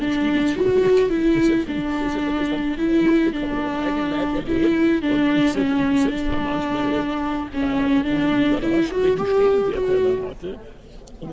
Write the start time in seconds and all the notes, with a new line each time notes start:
0.00 D4
0.55 F#4
1.09 E4
1.67 D4
2.78 E4
3.32 D4
4.47 E4
5.02 D4
5.54 C#4
6.10 D4
7.53 C#4
8.04 D4
8.61 E4
8.90 F#4
9.17 G4
9.74 F#4